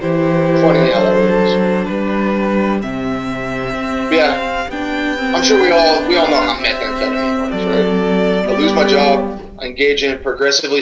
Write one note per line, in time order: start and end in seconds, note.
0.00 0.92 E3
0.00 0.94 E4
0.00 0.95 G4
0.00 1.84 C5
0.92 1.86 F#3
0.92 2.81 D4
0.92 1.88 A4
1.84 2.83 G3
1.84 7.50 G4
1.84 2.78 B4
2.81 3.73 C3
2.81 4.68 C4
2.81 4.22 E5
3.73 4.67 C4
4.23 4.70 F5
4.68 6.55 B3
4.68 5.17 D4
4.68 6.09 G5
5.17 5.59 C4
5.59 6.53 D4
6.09 6.56 F5
6.56 7.50 C4
6.56 8.43 C4
6.56 7.50 E5
7.50 8.44 F#3
7.50 8.44 A4
7.50 9.38 D5
8.43 9.38 G3
8.43 9.36 B3
8.43 9.39 G4